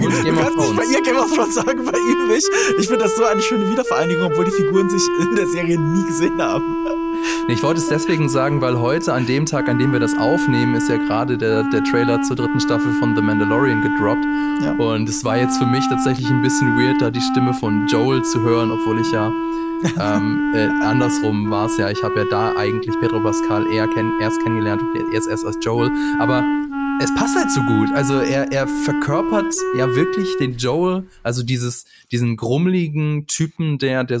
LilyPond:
\new Staff \with { instrumentName = "clarinet" } { \time 4/4 \tempo 4 = 63 e'2 f'8 g'8 a'4 | ais'8 a'16 g'16 f'4 e'2~ | e'2 d'2 | cis'4 d'2. |
c'4 d'4 c'8 d'8 e'4~ | e'4 d'4. e'8 fis'4 | e'2. d'4 | cis'2 d'8 e'8 fis'4 | }